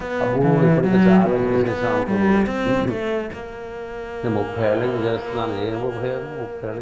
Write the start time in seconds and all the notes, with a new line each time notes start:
0.00 B3
0.42 E3
0.83 F#3
1.24 B2
1.67 B3
2.07 G3
2.46 C4
2.88 A3
3.33 A#3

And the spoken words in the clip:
అబ్బో ఇప్పటికి చాలా చేసేసాం అనుకోకూడదు. నేను ముప్పై ఏళ్ళ నుంచి చేస్తున్నాను. ఏం ఉపయోగం? ముప్పై ఏళ్ళు